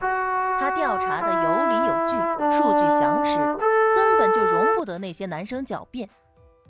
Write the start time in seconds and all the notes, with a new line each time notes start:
0.01 F#4
1.20 E4
2.38 D4
3.60 A4